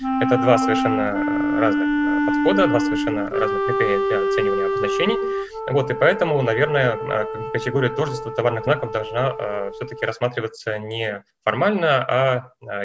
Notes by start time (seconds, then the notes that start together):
0.00 C4
1.11 D4
3.30 G4
5.46 A4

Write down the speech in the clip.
это два совершенно э, разных э, подхода, два совершенно разных критерия для оценивания обозначений. Вот, и поэтому, наверное, бы категория тождества товарных знаков должна все-таки рассматриваться не формально, а,